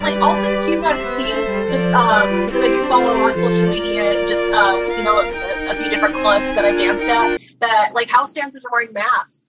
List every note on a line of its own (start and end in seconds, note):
0.00 0.82 G3
0.00 1.24 G4
0.00 0.82 B4
0.00 0.81 D5
0.81 1.03 C4
0.81 2.07 C5
0.81 1.64 E5
1.03 1.24 B3
1.24 1.46 A3
1.24 2.07 A4
1.46 1.67 G3
1.67 2.09 F3
1.67 2.51 D5
2.08 2.50 G3
2.08 2.29 G4
2.08 2.50 B4
2.29 2.50 F4
2.50 2.90 C4
2.50 2.81 E4
2.50 2.89 G4
2.50 3.65 C5
2.81 2.91 D4
2.89 3.32 A3
2.89 3.32 C4
2.89 3.10 F4
3.13 3.34 G4
3.34 3.73 F3
3.34 5.32 F4
3.34 3.76 A4
3.65 4.89 D5
3.73 5.30 A#3
3.73 6.12 A#4
4.89 5.31 F5
5.32 5.74 D#4
5.32 6.58 D#4
5.32 6.12 G5
5.75 6.14 D4
6.12 6.56 C4
6.12 6.53 C5
6.12 6.96 G#5
6.56 6.99 D4
6.56 6.98 F4
6.56 7.37 A#4
6.98 7.18 D#4
6.98 7.19 D#4
6.98 7.37 G5
7.18 7.37 D4
7.18 7.37 F4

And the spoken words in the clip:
Like also too, what I've seen just um because I do follow on social media, just um you know a, a few different clubs that I've danced at that like house dancers are wearing masks.